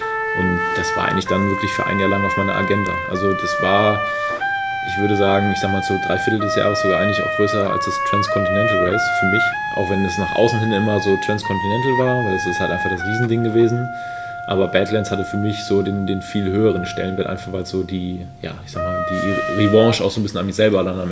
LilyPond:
\new Staff \with { instrumentName = "trumpet" } { \time 4/4 \tempo 4 = 96 a'2 c''2~ | c''4 d''2 g''4~ | g''2~ g''16 dis''4.~ dis''16~ | dis''16 cis''4 dis''4 f''4 gis''8.~ |
gis''2~ gis''16 ais''4 gis''8.~ | gis''8. fis''8 f''2~ f''8.~ | f''1~ | f''2 dis''2 | }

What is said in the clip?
Und das war eigentlich dann wirklich für ein Jahr lang auf meiner Agenda. Also das war, ich würde sagen, ich sag mal so drei Viertel des Jahres sogar eigentlich auch größer als das Transcontinental Race für mich. Auch wenn es nach außen hin immer so Transcontinental war, weil das ist halt einfach das Riesending gewesen. Aber Badlands hatte für mich so den, den viel höheren Stellenwert, einfach weil so die, ja, ich sag mal, die Revanche auch so ein bisschen an mich selber dann am